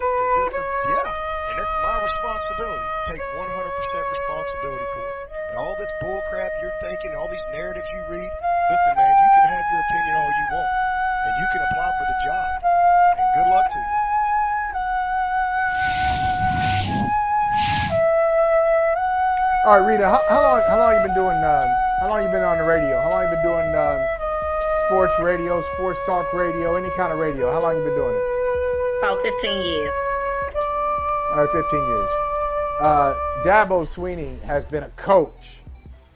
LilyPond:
\new Staff \with { instrumentName = "flute" } { \time 4/4 \tempo 4 = 57 b'8 cis''8 dis''2 cis''4~ | cis''4 dis''2. | f''8 g''8 gis''4 fis''2 | f''8 fis''8 gis''4 fis''2 |
gis''4 e''4 fis''4 dis''8 e''8 | fis''4 e''2 dis''4 | cis''2 b'2 | cis''4 d''2. | }